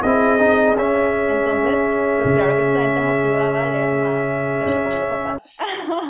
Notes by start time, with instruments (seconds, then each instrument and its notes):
0.00 tuba C4, trombone E4, horn G#4, trumpet D#5
0.39 trombone D#4
0.75 tuba C#4, trombone C#4, trumpet E5
2.24 tuba C#3
4.65 tuba C#4